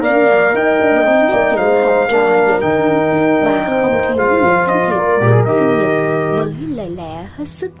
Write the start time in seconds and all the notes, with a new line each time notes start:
0.00 A#3 A#4 D5 F5
0.53 D#4 D#5 G5
0.80 D4
1.05 C4 D#4
1.31 A#3 D5
1.56 G#3 C5 F5
2.08 A#3 D4 A#4
2.60 D#3 D#4 G5
3.11 D#4
3.41 D4
3.66 C4 C5
3.92 A#3
4.15 G#3 F4 F5
4.42 F3
4.67 D#5
4.90 A#3 A#4 D5
5.20 A#2 G4
5.31 G#4
5.45 D#3 G4 D#5